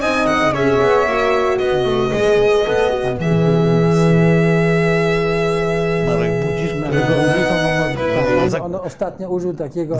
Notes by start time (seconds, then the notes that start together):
0.00 C4 D#4 D#5 G#5
0.26 F#5
0.53 C#4 G#4 C#5 E5
0.81 B3
1.06 A#3 F#4
1.57 B3 B4 D#5
1.85 A3
2.12 G#3 G#4
2.65 B3 A4
2.89 F#4
3.19 E3 G#4 E5
6.89 B3 D#4 F#5
7.95 E4 B4
8.24 D4 F#4